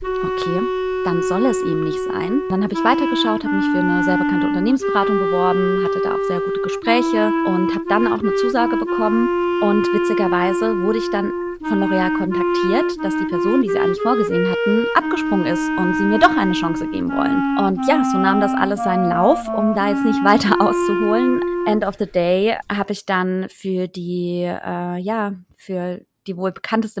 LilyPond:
\new Staff \with { instrumentName = "clarinet" } { \time 4/4 \tempo 4 = 88 fis'1 | e'4 d'2 g'4~ | g'2 e'4. f'8 | g'8 e'8 f'2.~ |
f'4 dis'4 f'4 dis'8 f'8 | g'8 gis'8 ais'4 dis'2~ | dis'4 cis'4 c'4. ais8~ | ais8 a8 cis'4 f'2 | }